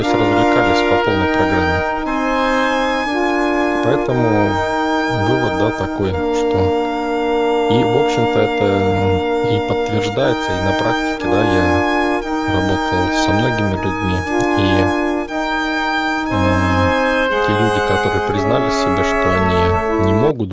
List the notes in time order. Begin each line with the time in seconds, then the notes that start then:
0.00 D4 F4 A#4 F5
1.04 D#4 G5
2.04 C4 C5 G#5
3.04 D4 F4 A#4
4.08 D#4 G5
5.08 D#3
6.10 A#3 D4 F5
10.16 D#4 G5
11.19 D4 F4 G#5
12.21 D#4 G5
13.76 G#5
14.24 D4 F4
15.26 D#4 G5
16.25 C4 C5 G#5
17.28 G#3 G#4 F#5
18.31 C#4 C#5 E5
19.33 A3 A4
19.85 E4